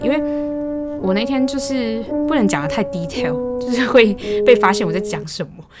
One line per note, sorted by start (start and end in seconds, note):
0.00 1.01 D4
1.01 2.06 C#4
2.08 2.59 D4
2.59 3.11 C#4
3.14 4.20 B3
4.22 5.23 G#3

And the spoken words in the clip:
因为 我那天就是不能讲得太 detail， 就是会被发现我在讲什么。